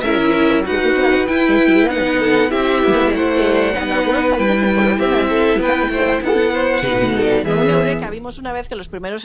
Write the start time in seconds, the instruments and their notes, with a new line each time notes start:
0.00 cello C#4, viola E4, violin A#4 E5
0.64 cello D#4, viola F#4, violin B4 F#5
1.27 viola E4, cello E4, violin G5
1.88 cello B3, viola D#4, violin F#5
2.19 violin A4
2.48 cello C4, viola E4, violin G4 E5
2.82 cello B3
3.11 cello A3, violin C5 F#5
3.73 cello B3, viola D#4, violin B4
4.37 cello G3, viola E4, violin G5
4.97 cello C4, violin G4 E5
5.29 violin A4
5.56 cello B3, violin B4 G5
5.89 cello A3, violin C5
6.21 cello B3, violin A4 F#5
6.53 violin C5
6.82 cello B2, viola D#4, violin B4
7.15 violin A4
7.43 cello E3, viola B3, violin G#4 E5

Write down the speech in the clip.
seres biopsicosocioculturales, enseguida lo entendió. Entonces, en algunos países el color de las chicas es el azul. Y en un Eureka vimos una vez que los primeros